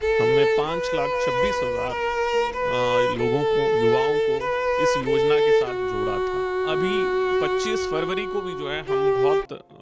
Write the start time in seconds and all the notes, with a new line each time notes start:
0.01 A4
0.67 B4
1.89 A#4
2.53 B4
3.18 A4
4.40 B4
5.05 A4
5.67 F#4
8.87 G4